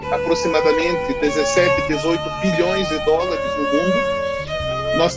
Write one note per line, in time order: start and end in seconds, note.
0.02 1.26 B4
1.26 1.90 C#5
1.92 3.19 D#5
3.19 4.47 C#5
4.47 5.10 D#5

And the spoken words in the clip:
aproximadamente 17, 18 bilhões de dólares no mundo. Nós